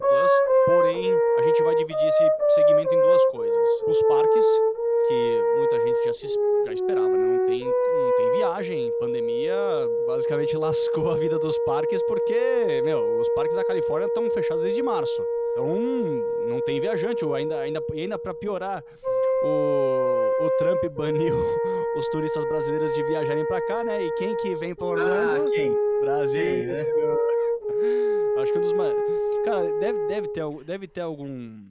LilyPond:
\new Staff \with { instrumentName = "horn" } { \time 4/4 \tempo 4 = 63 cis''8 c''8 ais'4 dis''8 d''8 c''8 ais'8 | a'4 ais'4. gis'8 fis'4 | b'4 ais'2.~ | ais'1~ |
ais'1 | c''2 ais'2~ | ais'2 gis'2 | ais'4 gis'2. | }